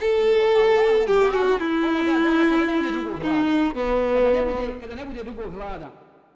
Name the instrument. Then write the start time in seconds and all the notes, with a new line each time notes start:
violin
0.00 A4
1.07 G4
1.33 F#4
1.59 E4
3.21 D#4
3.74 B3